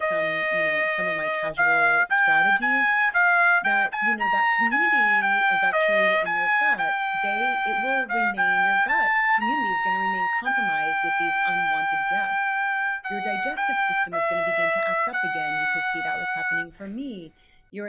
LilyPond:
\new Staff \with { instrumentName = "trumpet" } { \time 4/4 \tempo 4 = 115 dis''2. f''4 | g''4 gis''4 f''4 g''8 gis''8 | ais''4 gis''4 g''4 dis''4 | gis''4 g''2~ g''8 f''8 |
g''4 a''4 ais''2 | g''1~ | g''4 fis''4 g''4 e''4~ | e''4 fis''2. | }